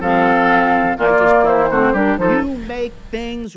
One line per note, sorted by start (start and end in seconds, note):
0.00 0.97 F3
0.00 0.97 C4
0.00 0.97 A4
0.00 0.98 F5
0.97 1.70 A#3
0.97 1.44 F4
0.97 1.47 D5
1.44 1.68 E4
1.44 1.95 C5
1.70 1.93 A3
1.70 1.94 C4
1.70 1.92 F#4
1.92 2.17 G3
1.92 2.17 D4
1.92 2.17 G4
1.92 2.17 A#4
2.17 2.42 F3
2.17 2.41 D#4
2.17 2.44 A4
2.17 2.41 C5